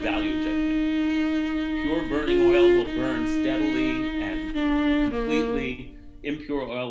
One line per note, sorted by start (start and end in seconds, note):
0.00 2.26 D#4
2.26 2.84 F4
2.86 4.54 D#4
4.54 5.11 D4
5.11 5.68 A#3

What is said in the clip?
value judgment. Pure burning oil will burn steadily and completely. Impure oil